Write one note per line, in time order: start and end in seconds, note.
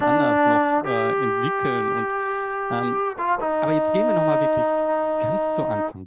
0.00 0.84 D4
0.84 3.16 G4
3.17 3.38 F4
3.40 5.92 D#4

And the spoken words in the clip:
anders noch äh, entwickeln? Und ähm, aber jetzt gehen wir nochmal wirklich ganz zu Anfang.